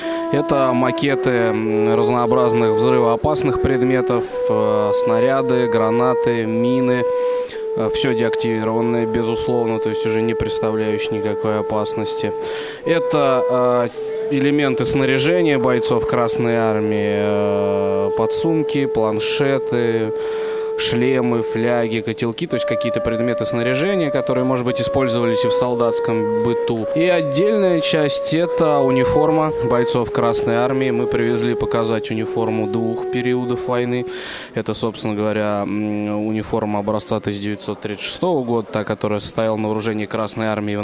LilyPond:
\new Staff \with { instrumentName = "horn" } { \time 4/4 \tempo 4 = 56 e'4 fis'8 gis'8 a'4 fis'4 | b'4 ais'4 b'4 a'4~ | a'1 | b'4 a'2.~ |
a'1~ | a'4 d''2 cis''8 b'8 | ais'4 cis''4. b'4 ais'8 | gis'2 fis'2 | }